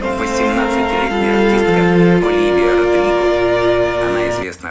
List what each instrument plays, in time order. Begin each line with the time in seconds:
0.00 cello A3, viola C4, violin C5 F5
0.56 violin A#4
1.09 cello G3, viola F4, violin A4
1.67 cello F3
2.22 cello A#3, violin A#4 D5
3.33 cello A#2